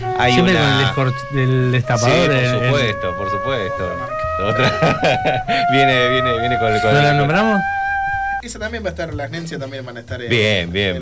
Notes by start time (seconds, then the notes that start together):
0.00 F#4
0.44 C#5
1.82 D#5
2.73 C#5
4.08 D#5
4.97 F#5
5.46 F5
5.91 D#5
6.36 F5
7.29 G5